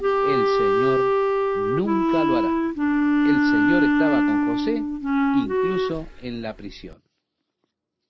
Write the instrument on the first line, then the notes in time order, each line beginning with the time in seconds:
clarinet
0.00 G4
1.83 E4
2.74 D4
5.00 C#4
5.45 F#4